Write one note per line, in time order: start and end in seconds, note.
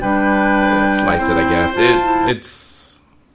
0.00 1.17 G3
0.00 1.17 D4
0.00 1.16 B4
0.00 1.73 G5
1.17 1.74 C4
1.17 1.72 E4
1.17 2.31 C5
1.72 2.01 F4
1.72 2.31 F4
1.72 2.31 A5
2.02 2.31 E4